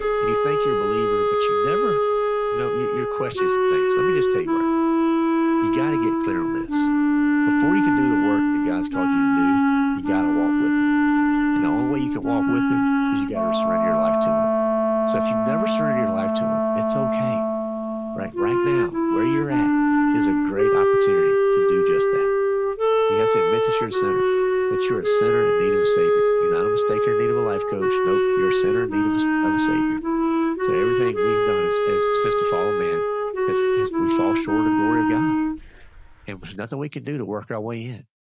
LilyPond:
\new Staff \with { instrumentName = "clarinet" } { \time 4/4 \tempo 4 = 54 gis'2. fis'4 | e'2 d'2 | cis'4 d'2 cis'4 | a1~ |
a8 f'8 e'8 d'4 g'4.~ | g'8 a'4 fis'4 gis'4.~ | gis'4 fis'4 dis'4 e'8 fis'8 | gis'2 fis'8 e'8 dis'4 | }